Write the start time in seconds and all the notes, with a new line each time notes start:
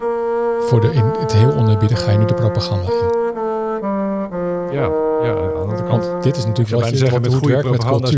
0.00 A#3
0.95 A3
1.91 F3
2.85 A#3
3.34 A3
3.81 G3
4.30 F3
4.75 D#3
5.67 F3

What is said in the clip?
voor de, in het heel oneerbiedig ga je nu de propaganda in. Ja, ja aan de andere kant. Want dit is natuurlijk wat je, zeggen, wat, met goede werkt met is cultuur.